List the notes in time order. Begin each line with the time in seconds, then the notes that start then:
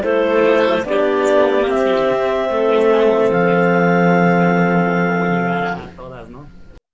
0.00 A3 E4 A4 C5
0.84 B3 D4 G4 D5
1.66 C4 E5
2.49 A3 A4
3.30 F3 F5